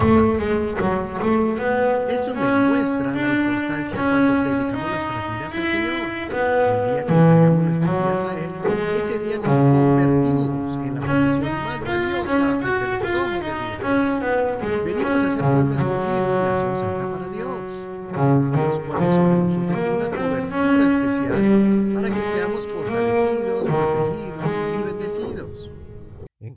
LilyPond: \new Staff \with { instrumentName = "double bass" } { \time 4/4 \tempo 4 = 76 a8 gis8 fis8 a8 b4 cis'4 | d'4 cis'4 dis'4 e'4 | b4 e4 fis4 gis4 | cis2 cis'8 dis'8 f'8 cis'8 |
fis'8 f'8 dis'8 cis'8 b8 gis8 cis'8 cis8 | fis2. cis8 dis8 | f4 ais8 c'8 cis'4 g4 | gis4 ais4 dis4 gis4 | }